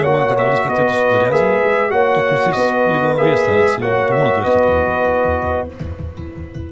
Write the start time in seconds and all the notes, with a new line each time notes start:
0.00 A#3 F#4 C#5 F#5
0.37 E5
0.67 B3 B4 D#5
1.30 A#3 G#4 E5
1.63 G#3
1.90 A#3 F#4 C#5 F#5
2.52 B3 B4 D#5
3.16 A#3 G#4 E5
3.48 G#3
3.81 A#3 F#4 C#5 F#5
4.11 E5
4.41 B3 B4 D#5